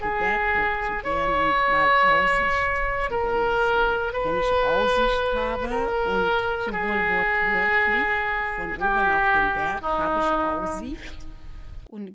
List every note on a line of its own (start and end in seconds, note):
0.00 1.03 G#4
1.03 3.10 C#5
3.10 4.12 A#4
4.12 5.68 B4
5.70 6.71 A#4
6.71 8.78 G#4
8.79 9.81 G4
9.81 10.84 D#4